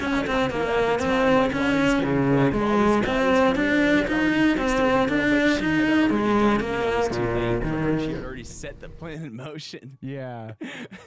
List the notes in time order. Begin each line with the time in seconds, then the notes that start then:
0.00 C#4
0.27 C4
0.50 A#3
0.99 C4
1.52 C#4
2.02 C#3
2.52 G#3
3.06 C4
3.55 D4
4.07 D#4
4.57 C4
5.08 D4
5.60 D#4
6.10 G#3
6.60 A#3
7.10 A#2
7.63 D#3